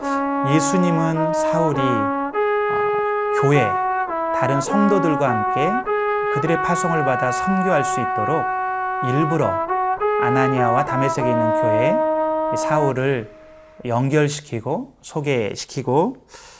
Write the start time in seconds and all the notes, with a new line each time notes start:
0.00 C#4
1.14 D#4
1.74 C#4
2.33 G#4
3.53 F#4
4.08 E4
4.68 C#4
5.25 F#4
5.85 G#4
6.45 F#4
9.40 E4
9.68 F#4
10.00 G#4
10.56 F#4
10.86 E4
11.19 D#4